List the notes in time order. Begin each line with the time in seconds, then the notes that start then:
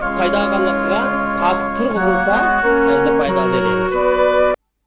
0.00 C#3 G#3 F4 C#5
1.94 F#3 A#3 F#4
2.28 G#3 B3
2.62 A#3 C#4
3.25 F#3 F#4 A#4
3.90 B3 B4 D5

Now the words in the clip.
foyda olganligiga pokit turg'izilsa endi foyda oldi deymiz.